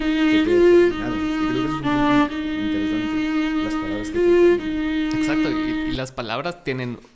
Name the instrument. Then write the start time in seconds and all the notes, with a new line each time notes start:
viola
0.00 D#4
0.46 F4
0.90 D#4
1.82 D4
2.29 D#4
4.14 F4
4.58 D#4